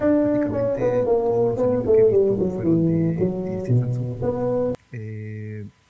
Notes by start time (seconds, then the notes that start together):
0.00 D4
0.52 C#4
0.80 B3
1.06 A#3
1.56 B3
1.85 A3
2.11 G3
2.39 F#3
2.62 E3
3.19 F#3
3.67 B2
4.22 B3